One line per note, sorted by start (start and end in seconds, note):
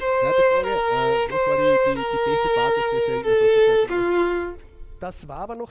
0.00 0.63 C5
0.63 1.28 A#4
1.30 1.95 C5
1.95 3.23 A#4
3.23 3.88 A4
3.89 4.54 F4